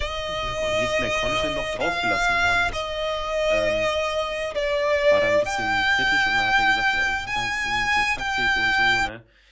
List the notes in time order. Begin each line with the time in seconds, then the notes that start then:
0.00 D#5
1.80 F5
2.72 D#5
4.55 D5
5.45 G5
7.26 G#5
8.18 G5